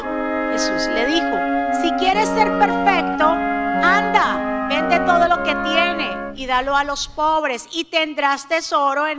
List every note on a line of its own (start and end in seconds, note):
0.00 1.06 C4
0.00 1.08 D#4
0.00 2.11 G#4
0.00 1.07 D#5
1.06 2.11 C#4
1.06 1.61 C#4
1.06 2.12 F5
1.64 2.10 C4
2.10 3.18 F#3
2.10 4.21 C#4
2.10 3.17 A#4
2.10 2.65 D#5
2.65 2.90 F5
2.90 3.16 F#5
3.17 3.72 G#3
3.17 4.73 G#4
3.17 4.24 F5
3.72 4.23 F#3
4.23 4.76 G#3
4.23 5.29 C4
4.23 5.29 D#5
4.73 5.29 F#2
4.73 5.26 F#4
5.30 6.35 C#3
5.30 6.36 G#3
5.30 6.36 F4
5.30 6.35 C#5